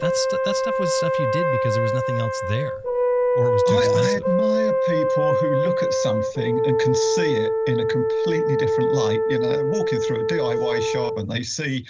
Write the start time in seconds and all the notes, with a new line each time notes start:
0.00 C5
2.84 B4
4.22 C5
6.35 A4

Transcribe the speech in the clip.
That's that stuff was stuff you did because there was nothing else there, or it was too I, expensive. I admire people who look at something and can see it in a completely different light. You know, walking through a DIY shop and they see